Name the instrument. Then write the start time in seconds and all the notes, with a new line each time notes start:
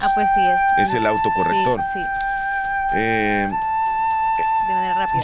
flute
0.00 G5
0.87 A5
1.75 G5
3.50 A5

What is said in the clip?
Ah, pues sí es. Es el autocorrector. Sí, sí. Eh, de manera rápida.